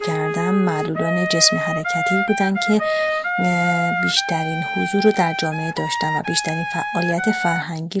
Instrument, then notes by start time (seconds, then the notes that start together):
trumpet
0.00 G#4
0.94 D#5
1.83 F5
2.28 G5
2.54 F5
2.78 D#5
3.23 F5
4.15 G5
5.51 G#5
5.75 A#5
6.23 G#5
7.16 F#5